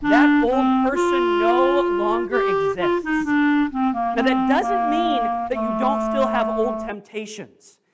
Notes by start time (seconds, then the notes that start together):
0.01 D4
0.48 C4
0.92 F4
2.29 G4
2.78 F4
3.02 D#4
3.23 D4
3.70 C4
3.93 A#3
4.15 C4
4.59 A#3
5.52 A3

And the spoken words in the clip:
that old person no longer exists. Now, that doesn't mean that you don't still have old temptations.